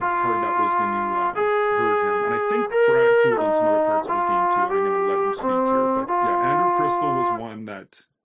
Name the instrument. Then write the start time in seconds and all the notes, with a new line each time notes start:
trombone
0.01 F4
1.35 G#4
2.70 A#4
3.36 D#4
4.08 F4
4.69 G4
5.41 C4
6.07 F4